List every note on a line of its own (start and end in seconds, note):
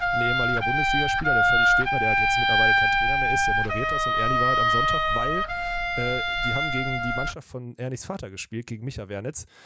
0.00 0.60 F5
0.60 1.22 G5
1.24 1.85 F5
1.85 3.68 G5
3.68 5.48 D#5
5.48 7.31 F5